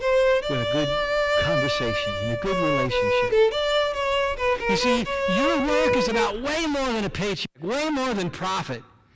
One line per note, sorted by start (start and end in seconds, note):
0.00 0.42 C5
0.42 2.45 D5
2.45 2.88 C#5
2.89 3.30 B4
3.30 3.51 A4
3.51 3.94 D5
3.94 4.36 C#5
4.37 4.58 B4
4.60 4.78 A#4
4.78 5.00 B4
5.05 5.67 C#5
5.67 6.10 B4
6.10 6.31 A#4